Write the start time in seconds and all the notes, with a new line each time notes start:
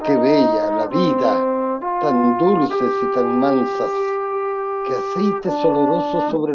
0.00 D#4
0.89 C4
1.81 F4
2.69 G4
5.43 D4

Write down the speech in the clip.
qué bella la vida, tan dulces y tan mansas, que aceites olorosos sobre